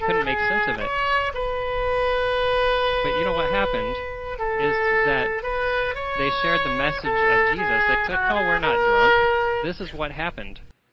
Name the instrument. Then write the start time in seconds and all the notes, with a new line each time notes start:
oboe
0.00 A4
0.25 G#4
0.79 C#5
1.34 B4
4.38 A4
5.43 B4
5.94 C#5
7.03 A4
7.56 G#4
8.11 F#4
8.33 G#4
8.61 A#4